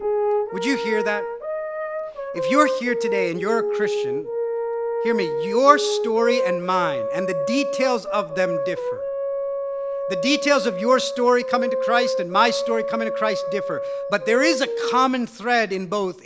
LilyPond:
\new Staff \with { instrumentName = "horn" } { \time 4/4 \tempo 4 = 127 gis'4 ais'2 dis''4~ | dis''8 cis''8 c''4 ais'4 gis'4~ | gis'4 ais'2. | gis'4 c''4 cis''2~ |
cis''4 d''8 cis''4 b'8 cis''4~ | cis''1 | c''2 cis''2~ | cis''2 c''4 ais'4 | }